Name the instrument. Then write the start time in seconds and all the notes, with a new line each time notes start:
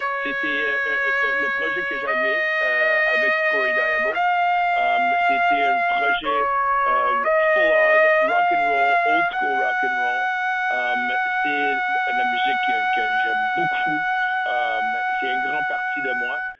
trumpet
0.00 C#5
2.06 D#5
4.14 F5
6.24 C#5
7.24 D#5
8.28 F5
9.32 F#5